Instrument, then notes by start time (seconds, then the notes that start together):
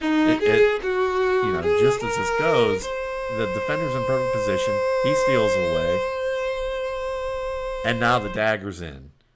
violin
0.01 D#4
0.39 G#4
0.82 F#4
1.62 G#4
2.00 A#4
2.81 C5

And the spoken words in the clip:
it, it, you know, just as this goes, the defender's in perfect position. He steals it away. And now the dagger's in